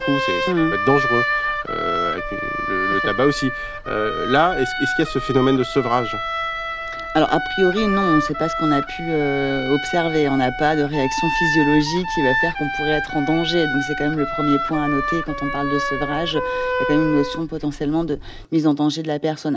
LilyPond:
\new Staff \with { instrumentName = "oboe" } { \time 4/4 \tempo 4 = 110 c''4 d''2 e''4 | d''2. dis''4~ | dis''16 fis''4 dis''4 e''4.~ e''16~ | e''4~ e''16 fis''4 d''4 e''8.~ |
e''16 fis''2.~ fis''8. | a''4.~ a''16 ais''16 a''4 g''4 | fis''2 e''4 d''4 | cis''2 b'2 | }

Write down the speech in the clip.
coup, c'est, ça mm. peut être dangereux, avec le, tabac aussi. là, est-ce, est-ce qu'il y a ce phénomène de sevrage? Alors, a priori, non, on ne sait pas ce qu'on a pu euh, observer. On n'a pas de réaction physiologique qui va faire qu'on pourrait être en danger. Donc, c'est quand même le premier point à noter quand on parle de sevrage. Il y a quand même une notion potentiellement de mise en danger de la personne.